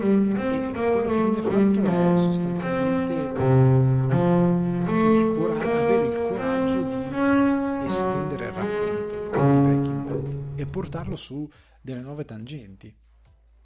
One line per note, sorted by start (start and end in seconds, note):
0.00 0.36 G3
0.36 0.74 C4
0.75 1.08 A#3
1.08 1.45 A3
1.49 1.86 G3
1.86 2.61 F3
2.61 3.36 C4
3.39 4.11 C3
4.11 4.86 F3
4.86 5.61 A3
5.63 6.37 A#3
6.37 7.11 C4
7.11 7.86 C#4
7.86 8.59 F#3
8.59 9.34 G#3
9.36 10.11 C#3